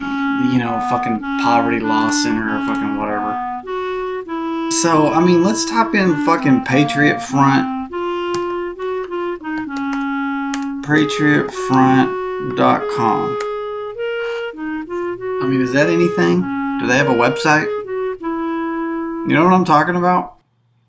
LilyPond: \new Staff \with { instrumentName = "clarinet" } { \time 4/4 \tempo 4 = 99 cis'4 b4 cis'4 d'4 | cis'4 b4 fis'4 e'4~ | e'2 d'8 c'8 ais4 | c'4 f'4. fis'8 f'8 dis'8 |
cis'2 gis'4 fis'4~ | fis'4 gis'2 ais'4 | dis'8 f'8 fis'4 gis'4 cis'4 | ais'4 gis'8 fis'8 e'2 | }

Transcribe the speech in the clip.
you know, fucking Poverty Law Center or fucking whatever. So, I mean, let's type in fucking Patriot Front. PatriotFront.com. I mean, is that anything? Do they have a website? You know what I'm talking about?